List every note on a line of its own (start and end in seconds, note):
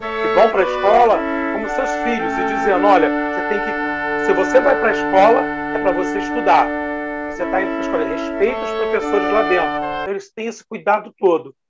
0.00 0.52 A3
0.00 0.52 A4
0.00 0.54 C#5
0.00 0.55 E5
0.52 1.10 B3
0.52 1.06 F#4
0.52 1.09 B4
0.52 1.10 D5
1.08 1.61 C#4
1.08 1.60 E4
1.08 8.44 A4
1.08 1.65 E5
1.60 2.14 D4
1.60 2.16 D4
1.60 2.18 F#5
2.16 2.71 A3
2.16 2.70 C#4
2.16 2.72 G5
2.70 7.33 D4
2.70 3.81 D4
2.70 7.37 F#5
3.82 6.28 D3
6.28 7.37 D4
7.36 8.46 C#4
7.36 8.44 E4
7.36 9.00 E5
8.44 9.00 A3
8.44 10.06 A4
8.44 8.99 C#5
9.00 9.54 D4
9.00 9.81 D5
9.00 10.06 F#5
9.56 10.06 D3
9.81 10.06 C5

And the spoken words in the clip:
que vão para a escola como seus filhos e dizendo: olha, você tem que. Se você vai para a escola, é para você estudar. Você está indo para a escola, respeita os professores lá dentro. Então, eles têm esse cuidado todo.